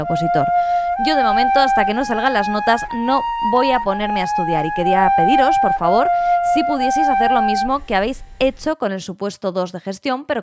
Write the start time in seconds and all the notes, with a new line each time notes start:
0.00 F5
0.95 G5
1.90 G#5
2.88 A#5
3.85 G#5
4.82 G5
5.81 F5
6.75 G5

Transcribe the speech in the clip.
opositor. Yo de momento, hasta que no salgan las notas, no voy a ponerme a estudiar y quería pediros, por favor, si pudieseis hacer lo mismo que habéis hecho con el supuesto 2 de gestión, pero